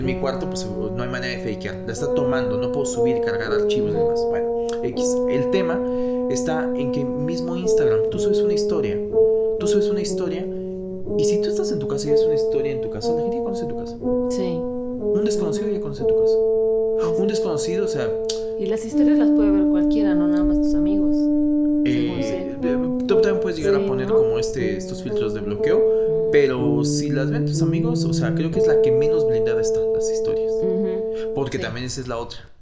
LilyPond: \new Staff \with { instrumentName = "tuba" } { \time 4/4 \tempo 4 = 61 fis2 b4 ais8 gis8 | ais4 b2~ b8. a16~ | a16 gis4 a8 gis8 fis4 gis8.~ | gis16 a4 ais4 b4 gis8.~ |
gis16 a2. d'8.~ | d'2~ d'8 cis'8 b8 a8 | g8 a8 fis8 gis8 a4 d4 | e4 a2. | }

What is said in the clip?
en mi cuarto, pues no hay manera de fakear. La está tomando, no puedo subir cargar archivos y demás. Bueno, X. El tema está en que mismo Instagram, tú subes una historia. Tú subes una historia y si tú estás en tu casa y es una historia en tu casa, la gente ya conoce tu casa. Sí. Un desconocido ya conoce tu casa. Un desconocido, o sea... Y las historias las puede ver cualquiera, no nada más tus amigos. Eh, tú también puedes llegar a poner como este, estos filtros de bloqueo, mm. pero si las ven tus amigos, o sea, creo que es la que menos blindada está, las historias. Porque también esa es la otra.